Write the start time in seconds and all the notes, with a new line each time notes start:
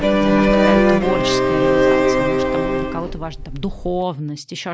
0.00 G3 D4 B4 D5
0.50 D#4
0.75 F4
1.00 C3 D#4 G4 C5